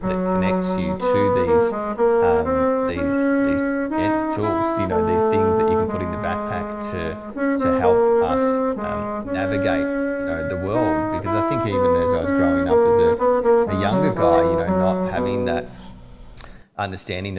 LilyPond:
\new Staff \with { instrumentName = "bassoon" } { \time 4/4 \tempo 4 = 123 fis2 b4 ais8 gis8 | ais4 c'4 cis'2 | dis'4 e'4 a2 | gis2. cis'8 c'8 |
ais4 c'4 gis4 cis'4~ | cis'2 dis'4 e'4 | b4 cis'4 ais4 b8 ais8 | gis8 fis8 e4 fis4 b,4 | }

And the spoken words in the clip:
that connects you to these um, these these again tools, you know, these things that you can put in the backpack to to help us um, navigate, you know, the world. Because I think even as I was growing up as a a younger guy, you know, not having that understanding